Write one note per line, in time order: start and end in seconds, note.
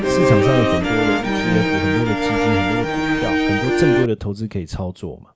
0.00 0.39 C3
0.00 0.81 D#4
0.00 0.81 G4
0.00 0.42 C5
0.39 0.80 C4
0.39 0.82 D#5
0.81 1.03 A#3
0.81 1.21 D4
0.81 4.06 A#4
0.81 1.23 F5
1.03 1.23 G#3
1.23 1.44 G3
1.23 2.04 D#4
1.23 2.04 G5
1.44 1.64 F3
1.67 2.03 D#3
2.03 2.84 A#3
2.03 2.86 D4
2.03 2.83 F5
2.83 3.23 D#3
2.83 3.66 D#4
2.83 4.04 G5
3.23 3.64 D#4
3.66 4.06 D4
3.66 4.06 F4